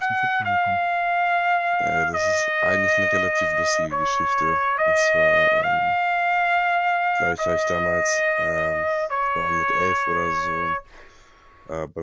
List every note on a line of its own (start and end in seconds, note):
0.00 0.43 F#5
0.45 2.13 F5
2.13 3.87 D#5
3.91 4.77 C#5
4.77 5.62 D#5
5.62 7.36 F5
7.38 9.09 D#5
9.09 10.83 C#5